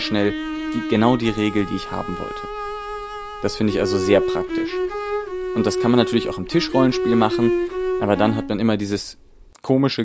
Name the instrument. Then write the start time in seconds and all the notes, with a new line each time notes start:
viola
0.00 D#4
1.24 G#4
3.67 F#4
4.49 E4
4.68 F#4
4.89 G#4
5.26 F#4
6.51 D#4
6.71 F4
6.89 F#4
7.28 F4
7.70 F#4
8.13 C#4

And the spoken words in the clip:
schnell die, genau die Regel, die ich haben wollte. Das finde ich also sehr praktisch. Und das kann man natürlich auch im Tischrollenspiel machen, aber dann hat man immer dieses komische